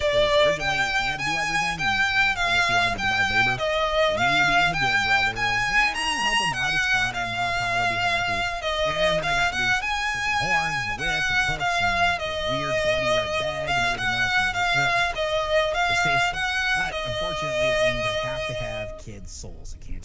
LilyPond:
\new Staff \with { instrumentName = "violin" } { \time 4/4 \tempo 4 = 101 d''4 g''4 gis''4 g''4 | f''4 g''4 dis''4 f''4 | g''4 gis''4 ais''4 fis''4 | f''2~ f''8 dis''4 f''8 |
fis''8 gis''2 fis''4 f''8~ | f''8 dis''2~ dis''8 f''8 fis''8~ | fis''8 f''4 dis''4 f''4 fis''8~ | fis''8 dis''2.~ dis''8 | }